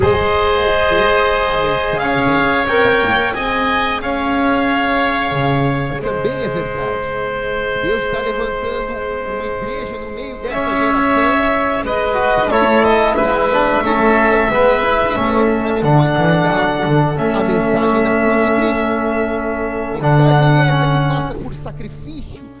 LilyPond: <<
  \new Staff \with { instrumentName = "violin" } { \time 4/4 \tempo 4 = 90 dis''2. f''4 | g''4 gis''4 f''2~ | f''4 dis''2.~ | dis''2.~ dis''8. e''16~ |
e''4.~ e''16 dis''4 cis''8 dis''8 e''16~ | e''2.~ e''8. fis''16~ | fis''4.~ fis''16 e''2~ e''16~ | e''2 fis''2 | }
  \new Staff \with { instrumentName = "oboe" } { \time 4/4 c''2. cis''4~ | cis''4 dis''4 cis''2~ | cis''4 c''2.~ | c''2.~ c''8. cis''16~ |
cis''4.~ cis''16 b'4 a'4 b'16~ | b'8. a'4 b'4 a'4~ a'16~ | a'1~ | a'1 | }
  \new Staff \with { instrumentName = "trombone" } { \time 4/4 gis'1 | ais'4 gis'2.~ | gis'1~ | gis'1~ |
gis'2~ gis'16 fis'8 e'4~ e'16~ | e'16 d'8 cis'4 b8 e'8 cis'4 d'16~ | d'4.~ d'16 cis'2~ cis'16~ | cis'2 d'4 cis'4 | }
  \new Staff \with { instrumentName = "double bass" } { \time 4/4 gis2. cis'4 | c'8 ais8 c'4 cis'2 | cis4 gis2.~ | gis2.~ gis8. cis'16~ |
cis'4.~ cis'16 gis4 a4 gis16~ | gis8. a4 gis4 a4 d16~ | d16 e8 fis8 d8 a2~ a16~ | a2 d2 | }
>>